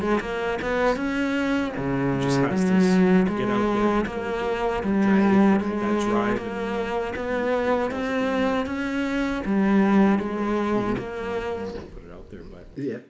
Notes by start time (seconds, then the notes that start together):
0.00 G#3
0.20 A#3
0.62 B3
0.96 C#4
1.77 C#3
2.49 F#3
3.28 G#3
4.06 A#3
4.83 G3
5.59 G#3
6.36 A#3
7.15 B3
7.91 C4
8.65 C#4
9.45 G3
10.19 G#3
10.97 A#3